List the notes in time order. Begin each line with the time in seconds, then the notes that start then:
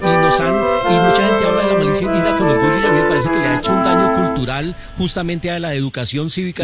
0.00 B3 G4 D5 G5
0.39 C4 C5 E5
0.59 B3
0.81 A3 F4 F5
1.01 G4
1.20 G3 A4 E5
1.40 F3 D5
1.60 G3 G4
2.00 G#3 E4 B4 E5
2.38 A3 A4 D5
2.61 C5
2.81 D3 F4 B4
3.23 E3 E4 G#4
3.40 D4
3.62 A2 C4 E4 A4